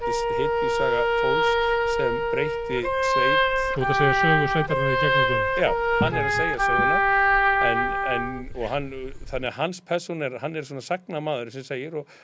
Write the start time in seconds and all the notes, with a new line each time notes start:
0.00 A#4
2.83 C5
3.80 G4
4.68 C5
5.65 A#4
6.11 G#4
6.57 G4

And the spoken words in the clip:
hitjusaga fólks sem breytti sveit Þú ert að segja sögu sveitarinnar í gegnum Guðna. já, hann er að segja söguna en, en hann, þannig að hans person er, hann er svona sagnamaður sem segir og,